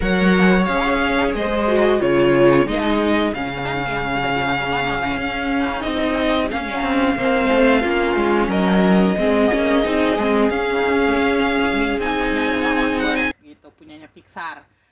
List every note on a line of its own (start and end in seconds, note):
0.00 0.67 F#3
0.00 0.64 A#4
0.00 1.35 C#5
0.00 0.64 F#5
0.64 1.34 C#4
0.64 1.67 G#4
0.64 1.31 F5
1.34 2.01 G#3
1.34 2.01 C5
1.34 2.01 D#5
1.67 1.99 F#4
1.99 2.66 C#3
1.99 2.66 F4
1.99 7.17 G#4
1.99 2.67 C#5
2.66 3.33 G#3
2.66 3.33 D#4
2.66 3.34 D#5
3.34 5.17 C#3
3.34 5.80 C#4
3.34 5.81 F5
5.17 5.84 C#4
5.80 6.50 C4
5.80 6.47 D#4
5.80 6.47 D#5
6.50 7.17 C#4
6.50 6.82 C#4
6.50 8.49 F5
6.82 7.15 C4
7.16 7.49 A#3
7.16 7.82 C4
7.16 7.81 C5
7.51 7.84 A3
7.81 8.15 A#3
7.81 9.16 C#4
7.81 8.48 F4
8.15 8.48 G#3
8.48 9.14 F#3
8.48 9.16 A#4
8.48 10.49 D#5
9.17 9.51 G#3
9.17 9.50 C4
9.17 13.31 G#4
9.50 9.85 A#3
9.50 9.83 C#4
9.83 10.17 C4
9.83 10.16 D#4
10.17 10.49 G#3
10.17 10.51 C4
10.49 11.98 C#4
10.49 12.00 C#4
10.49 11.99 F5
11.98 13.31 C4
11.98 13.31 D#4
11.98 12.99 G#5
12.99 13.15 F#5
13.15 13.31 G#5